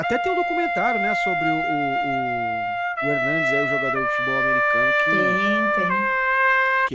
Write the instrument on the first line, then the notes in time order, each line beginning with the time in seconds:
trumpet
0.02 F5
2.96 E5
3.94 D5
5.89 C5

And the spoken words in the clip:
Até tem um documentário, né, sobre o, o, o Hernandes, aí, o jogador de futebol americano, que. Tem, tem que